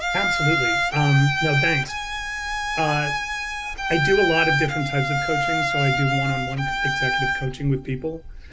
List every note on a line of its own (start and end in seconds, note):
0.00 0.91 F5
0.91 1.85 G5
1.87 3.75 G#5
3.78 4.68 G5
4.68 6.56 F5
6.57 7.51 G5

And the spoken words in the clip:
Absolutely. Um, no, thanks. Uh, I do a lot of different types of coaching. So I do one on one executive coaching with people.